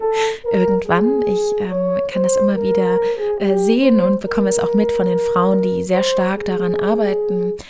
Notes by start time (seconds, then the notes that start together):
0.00 A4
0.44 A#4
0.85 G#4
1.68 C#5
2.12 C5
2.54 A#4
3.17 G#4
3.37 G4
3.79 C5
4.25 A#4
5.91 C5
6.33 G#4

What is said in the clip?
irgendwann, ich ähm, kann das immer wieder äh, sehen und bekomme es auch mit von den Frauen, die sehr stark daran arbeiten.